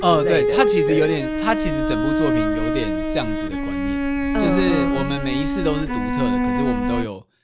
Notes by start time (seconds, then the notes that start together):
0.00 G#4
1.17 D#4
3.50 C#4
5.87 B3